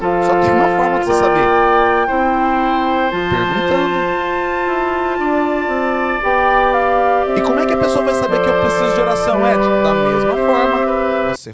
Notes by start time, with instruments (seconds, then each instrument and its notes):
0.00 bassoon F3, clarinet F4, oboe A4, flute F5
1.05 bassoon A#3, oboe D5, flute G5
2.07 bassoon C4, clarinet E4, oboe C5
3.10 bassoon F3, clarinet F4, flute A5
4.15 bassoon F4
4.66 bassoon E4
5.18 bassoon D4, oboe D5
5.67 bassoon C4
6.21 bassoon B3, clarinet G4, flute G5
6.73 flute F5
7.25 bassoon C4, flute E5
7.78 oboe C5
8.27 bassoon F3, clarinet A4, flute D5
9.30 bassoon G3, clarinet G4, oboe B4
10.32 bassoon C4, oboe C5, flute E5
10.86 oboe B4